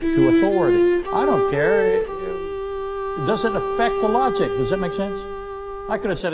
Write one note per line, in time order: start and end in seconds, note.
0.02 0.50 E4
0.50 1.02 F4
1.05 1.54 G4
1.54 2.05 A4
2.07 6.20 G4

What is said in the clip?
to authority. I don't care. It doesn't affect the logic. Does that make sense? I could have said